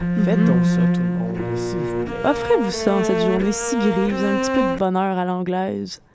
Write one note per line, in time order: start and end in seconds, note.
0.00 1.36 F3
1.38 2.06 A#2
2.06 2.72 A#3
2.72 3.40 A3
3.42 4.10 A#3
4.10 4.78 C4